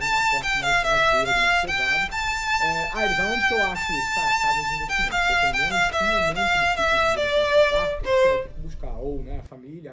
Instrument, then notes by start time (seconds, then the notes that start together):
violin
0.00 A5
0.42 G5
0.62 F5
0.84 E5
1.25 F5
1.67 G5
2.11 A5
2.95 G5
3.74 A5
4.88 G5
5.11 F5
5.53 G5
5.70 F5
5.92 E5
6.35 F5
6.76 E5
7.16 D5
8.05 C5